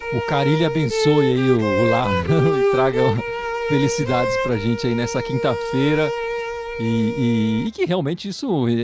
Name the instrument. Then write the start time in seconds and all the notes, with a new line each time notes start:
violin
0.00 A#4
0.89 A4
1.36 G4
1.60 C5
2.02 B4
2.26 G4
2.92 A4
3.17 A#4
4.05 C5
4.52 A#4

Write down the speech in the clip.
o Carilho abençoe aí o, o Lázaro e traga felicidades pra gente aí nessa quinta-feira. E, e, e, que realmente isso